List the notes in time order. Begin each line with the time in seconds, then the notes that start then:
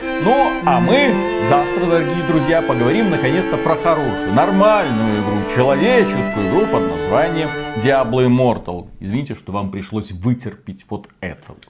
0.00 C4 E4 C5 G5
0.61 F3 F4 A5
0.97 G3
1.25 A3
1.59 A#3
1.89 C4 G5
2.19 E4
2.39 A#4
2.52 C#4 A4
3.77 D4 F#5
4.77 C#4
5.06 B3 B4
5.36 A3
5.68 G3 E5
6.30 A3 C#4 A4
6.90 D3 D4 F#5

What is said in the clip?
Ну, а мы завтра, дорогие друзья, поговорим наконец-то про хорошую, нормальную игру, человеческую игру под названием Diablo Immortal. Извините, что вам пришлось вытерпеть вот это.